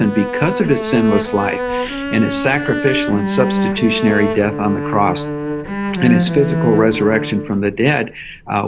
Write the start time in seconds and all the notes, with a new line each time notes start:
0.00 B3
0.66 A3
1.25 B3
1.89 C#4
2.53 D4
3.13 G3
3.75 A3
4.39 D3
5.67 G3
5.96 F3
6.27 E3
6.88 D3